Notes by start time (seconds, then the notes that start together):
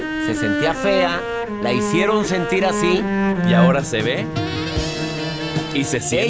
0.00 D#4
0.35 D4
0.73 C4
1.13 A#3
1.47 G#3
2.26 A#3
2.58 G#3
3.00 G3
3.35 F3
3.74 D#3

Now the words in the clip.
se sentía fea, la hicieron sentir así. Y ahora se ve y se siente.